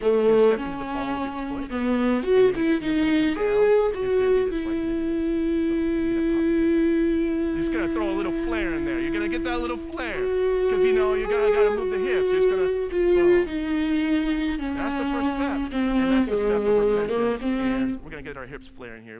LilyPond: \new Staff \with { instrumentName = "viola" } { \time 4/4 \tempo 4 = 107 a4 cis'2 b4 | fis'8 e'8 dis'4 gis'4 fis'4 | e'1~ | e'1~ |
e'2 fis'2 | gis'4 fis'2 f'4 | dis'2 cis'2 | c'4 gis4. ais8 c'4 | }